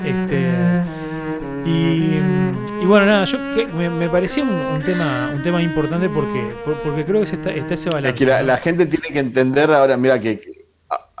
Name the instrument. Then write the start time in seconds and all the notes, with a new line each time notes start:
cello
0.00 F#3
0.31 F3
0.86 D#3
1.41 C#3
1.98 F#3
2.53 G#3
3.12 C#4
3.69 A#3
4.29 C4
4.81 D4
5.36 D#4
5.95 G#3
6.50 A#3
7.06 D#3